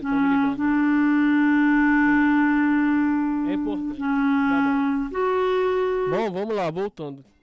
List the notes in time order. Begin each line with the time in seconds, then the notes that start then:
0.00 C#4
0.56 D4
3.97 C#4
5.10 F#4